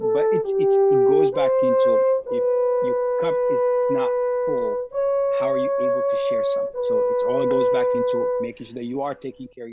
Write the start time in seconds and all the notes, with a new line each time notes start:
0.00 A4
0.44 G4
1.32 C5
2.26 B4
4.91 C#5
6.73 B4